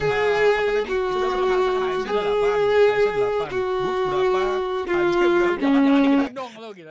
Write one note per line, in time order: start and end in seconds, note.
0.00 0.85 G#4
0.88 2.06 F#4
2.06 3.46 G#4
3.51 4.87 F#4
4.87 5.57 F4
5.60 6.27 C#4